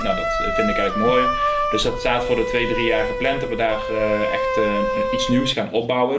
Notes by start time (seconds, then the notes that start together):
0.00 E5
0.89 D5
1.85 B4
3.68 C5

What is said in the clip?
Nou, dat vind ik eigenlijk mooi. Dus dat staat voor de twee, drie jaar gepland. Dat we daar uh, echt uh, iets nieuws gaan opbouwen.